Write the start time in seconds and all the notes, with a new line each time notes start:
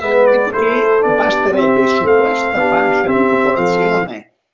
0.00 G#3 B3 B4 E5
0.26 D5
0.50 A3 E4 A4 C5
1.00 B3 D4 D5
1.28 G4
1.51 C4 E5
2.03 A3 A4 F5
2.54 B3 D4 G4
3.05 C4 E5
3.55 F3 A4 F5